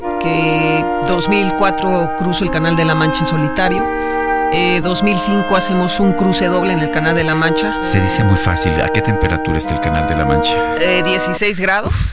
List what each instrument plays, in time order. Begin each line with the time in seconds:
0.00 bassoon D4, clarinet F4, oboe A#4, flute F5
1.21 bassoon D#4, clarinet D#4, flute G5
2.41 bassoon C4, oboe C5, flute G#5
3.59 bassoon A#3, oboe G4, flute G5
4.79 bassoon G#3, oboe C5, flute F5
5.99 bassoon A#3, clarinet D4, oboe A#4
7.18 bassoon D#3, clarinet D#4, flute G5
7.79 bassoon F3
8.43 bassoon D#3
9.62 bassoon G#3, oboe B4, flute F5
10.21 bassoon A#3, oboe A#4
10.78 bassoon B3, oboe F#4, flute D#5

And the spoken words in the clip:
que 2004 cruzo el Canal de la Mancha en solitario. Eh, 2005 hacemos un cruce doble en el Canal de la Mancha. Se dice muy fácil, ¿a qué temperatura está el Canal de la Mancha? Eh, 16 grados.